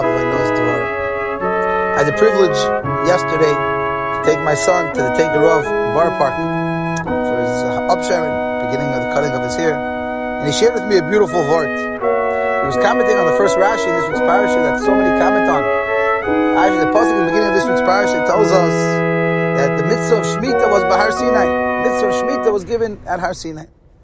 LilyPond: <<
  \new Staff \with { instrumentName = "trumpet" } { \time 4/4 \tempo 4 = 85 e''2 dis''2 | cis''2 e''4 fis''4 | gis''2 fis''2~ | fis''1 |
dis''4 e''4 dis''4 e''4 | fis''4 gis''4 e''4 fis''4 | gis''4 fis''4 e''2~ | e''4 fis''4 dis''2 | }
  \new Staff \with { instrumentName = "horn" } { \time 4/4 b'4 cis''2 c''4 | gis'2. b'4~ | b'1~ | b'1~ |
b'4 cis''4 b'4. ais'8 | b'4 dis''4 cis''4 b'4~ | b'1~ | b'4 cis''4 b'2 | }
  \new Staff \with { instrumentName = "trombone" } { \time 4/4 gis'2 a'4 gis'8 fis'8 | e'2. dis'4 | e'2 dis'2~ | dis'1 |
gis'4 fis'2 e'4 | dis'4 gis'4. a'8 gis'8 fis'8~ | fis'8 e'4 dis'8 gis'2~ | gis'4 fis'2. | }
  \new Staff \with { instrumentName = "tuba" } { \time 4/4 e'8 dis'8 cis'4 fis4 gis4 | cis2 cis'4 b8 a8 | gis8 fis8 e4 b2~ | b1~ |
b4 ais4 b4 cis'4 | b4 c'4 cis'4 dis'4 | e'4 b4 e2~ | e4 ais4 b2 | }
>>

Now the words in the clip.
of Ona'as Devarim. I had the privilege yesterday to take my son to the Tankerov in Bar Park for his upsherin, beginning of the cutting of his hair, and he shared with me a beautiful vort. He was commenting on the first Rashi in this week's parasha that so many comment on. Actually, the pasuk in the beginning of this week's parasha tells us that the mitzvah of Shemitah was Bahar Sinai. Mitzvah of Shemitah was given at Har Sinai.